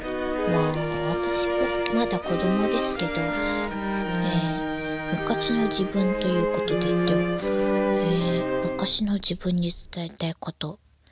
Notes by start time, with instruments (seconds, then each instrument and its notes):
0.00 cello B3, viola D#4, violin F#4 D#5
0.36 violin G#4
0.73 cello A#3, viola F4, violin A#4 D5
2.21 cello C4, viola D#4, violin G4 D#5
2.94 cello A#3, viola D4, violin A#4 F5
3.34 cello G#3
3.67 cello G3, viola D#4, violin G5
4.06 cello F3
4.47 cello D#3
5.16 violin G4
5.92 cello G#3, violin G#4 C5
6.65 cello F3, viola F4, violin D5
7.39 cello G3, viola D4, violin G4 B4
8.14 cello C3, viola D#4, violin C5